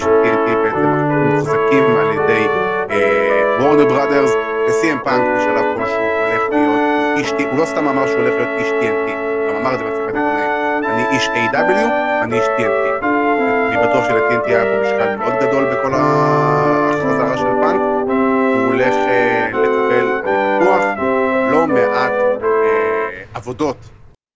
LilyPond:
<<
  \new Staff \with { instrumentName = "trumpet" } { \time 4/4 \tempo 4 = 83 a'4. b'8 cis''4 d''4 | e''8 d''8 cis''2 b'4 | e''4 fis''4 e''2~ | e''2 fis''4 a''4 |
g''4 e''4 f''2 | e''8 f''16 g''16 e''4 d''2~ | d''4 e''4 g''4 fis''4 | g''8 f''8 e''4 d''4 c''4 | }
  \new Staff \with { instrumentName = "horn" } { \time 4/4 e'4 fis'8 gis'8 a'2 | b'4 a'2 fis'8 gis'8 | a'1~ | a'1 |
d''4 cis''4 a'4 d''4~ | d''4 cis''4 a'2 | g'2. fis'4 | b'4 g'8 c''8 b'4 a'4 | }
  \new Staff \with { instrumentName = "trombone" } { \time 4/4 cis'4 d'4 e'4 fis'4 | e'2. d'4 | e'4 d'4 cis'2~ | cis'2 d'4 e'4 |
d'4 a'8 g'8 f'8 e'8 d'8 f'8 | ais'4 a'8 g'8 f'4. e'8 | d'4 c'4 d'4 c'4 | d'4 c'4 b4 e'4 | }
  \new Staff \with { instrumentName = "tuba" } { \time 4/4 a4 d4 a4 gis8 fis8 | gis4 a2 b4 | cis'4 d'4 a2~ | a2 d'4 cis'4 |
b4 a4 d'8 c'8 ais8 a8 | g4 a4 d4 d'8 c'8 | b4 c'4 b4 a4 | g4 c'4 gis4 a4 | }
>>